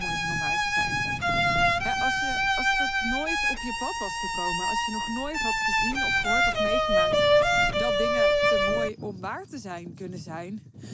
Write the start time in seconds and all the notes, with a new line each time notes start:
0.00 G#5
1.21 F5
1.80 G5
3.26 G#5
3.56 A#5
5.33 A5
5.95 G5
6.24 F5
6.54 D#5
7.13 D5
7.42 F5
7.72 D5